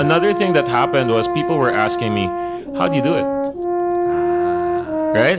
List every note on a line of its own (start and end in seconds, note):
0.00 2.63 F4
2.65 3.53 C#4
3.53 4.84 F4
4.84 5.28 D#4